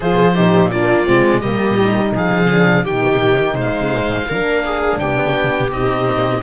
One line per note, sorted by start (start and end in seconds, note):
0.00 0.72 F3
0.00 0.35 F4
0.00 0.35 G#4
0.00 0.70 C5
0.35 0.70 D#4
0.35 0.70 G4
0.70 1.07 A#3
0.70 1.04 D4
0.70 1.40 F4
0.70 1.40 D5
1.04 1.42 G#3
1.04 1.40 C4
1.40 2.13 G3
1.40 1.76 A#3
1.40 2.11 G4
1.40 2.12 D#5
1.76 2.47 D#4
2.14 2.85 F3
2.14 2.84 G#4
2.14 2.85 F5
2.51 2.85 D4
2.84 3.56 D#3
2.84 4.28 D#4
2.84 3.54 G4
2.84 3.57 G5
3.54 4.28 G#3
3.54 4.26 C5
3.54 4.99 F5
4.28 5.00 A#3
4.28 5.71 D4
4.28 4.64 A#4
4.64 5.00 G#4
4.99 5.71 B3
4.99 6.42 G4
4.99 5.70 G5
5.71 6.42 C4
5.71 6.42 D#4
5.71 6.42 D#5